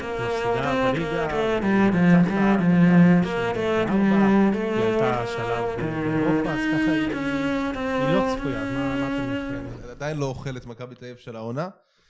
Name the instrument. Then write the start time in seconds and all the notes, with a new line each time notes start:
cello
0.00 A#3
0.63 C4
0.97 A#3
1.30 A3
1.62 G3
1.92 F3
2.29 G3
2.59 F3
3.23 A#3
3.55 A3
3.89 G3
4.53 A3
5.13 A#3
5.81 D#3
6.45 D#4
7.12 C#4
7.74 C4
8.38 C#4